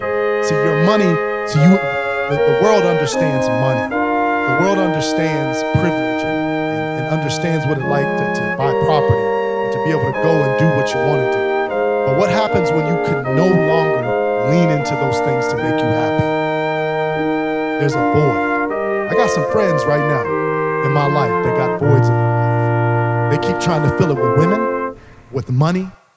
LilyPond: <<
  \new Staff \with { instrumentName = "trumpet" } { \time 4/4 \tempo 4 = 77 dis''2 f''4 g''4 | gis''4 f''4 g''2~ | g''2 gis''4 ais''4~ | ais''4 gis''4 g''4 f''4~ |
f''4 dis''4 f''2 | g''2. f''4 | dis''4 d''4 c''2 | ais'2. c''4 | }
  \new Staff \with { instrumentName = "horn" } { \time 4/4 c''2 cis''2 | c''4 ais'2.~ | ais'2 cis''2~ | cis''4 c''4 g'4 c''4 |
ais'8 gis'8 g'4 c''4 ais'4~ | ais'1~ | ais'8 c''4 ais'4. a'4 | f'1 | }
  \new Staff \with { instrumentName = "trombone" } { \time 4/4 gis'2. ais'4 | dis'4 f'4 dis'2~ | dis'2 gis4 ais4~ | ais4 dis'2. |
d'4 dis'2 d'4 | dis'2. f'4 | g'8 f'4. g'4 f'8 dis'8 | d'2. c'4 | }
  \new Staff \with { instrumentName = "tuba" } { \time 4/4 gis2 cis'4 ais4 | c'4 d'4 dis'2 | dis2 f4 g4~ | g4 gis4 ais4 gis4 |
ais4 c'8 ais8 gis4 ais4 | dis2 dis'4 d'4 | g8 a8 ais4 dis4 f4 | ais,2 ais4 a4 | }
>>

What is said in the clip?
See, your money, see, you, the, the world understands money. The world understands privilege and, and, and understands what it's like to, to buy property and to be able to go and do what you want to do. But what happens when you can no longer lean into those things to make you happy? There's a void. I got some friends right now in my life that got voids in their life. They keep trying to fill it with women, with money,